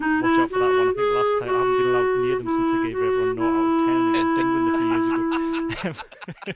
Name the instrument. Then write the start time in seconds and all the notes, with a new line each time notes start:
clarinet
0.00 D#4
0.22 E4
0.50 F#4
0.94 G#4
1.44 F#4
2.42 E4
2.90 F#4
3.35 E4